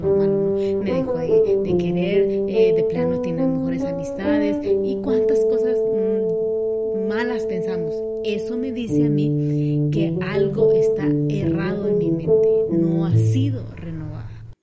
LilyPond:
\new Staff \with { instrumentName = "tuba" } { \time 4/4 \tempo 4 = 142 g2 c'8 b8 a8 g8 | f4 g4 a4 b4 | c'4 cis'4 d'4 g4 | a1~ |
a1~ | a4 d2~ d8 e8 | fis8 g8 a4 d4 e8 fis8 | gis8 e8 a4 e4 a,4 | }